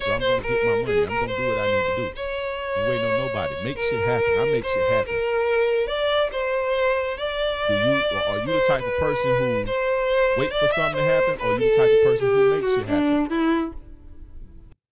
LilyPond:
\new Staff \with { instrumentName = "violin" } { \time 4/4 \tempo 4 = 140 cis''8 c''8 ais'4 gis'8 ais'8 c''4~ | c''4 cis''2.~ | cis''8. ais'2 c''4 ais'16~ | ais'4.~ ais'16 d''4 c''4~ c''16~ |
c''8. d''2. c''16~ | c''8 b'2 c''4.~ | c''8 d''8 e''8 c''4 b'8 a'4~ | a'8 g'4 fis'8 d'4 e'4 | }